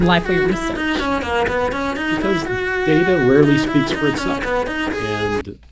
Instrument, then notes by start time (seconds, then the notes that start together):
cello
0.02 G#4
0.25 F#4
0.52 E4
0.76 D#4
0.99 C#4
1.22 A#3
1.47 B3
1.71 C#4
1.96 D#4
2.21 E4
2.45 F#4
3.43 D#4
3.67 E4
3.95 D#4
4.17 C#4
4.44 B3
4.66 D#4
4.91 G#4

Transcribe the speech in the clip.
Lifeway Research. Because data rarely speaks for itself. And